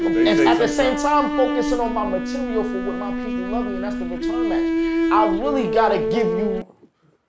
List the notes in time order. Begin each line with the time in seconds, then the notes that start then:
0.00 E4
0.60 D4
1.81 B3
4.21 E4
5.42 A3